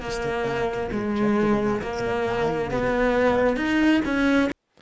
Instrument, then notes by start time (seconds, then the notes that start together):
cello
0.00 A#3
0.91 G#3
1.82 A#3
2.70 B3
3.56 D#4
4.05 C#4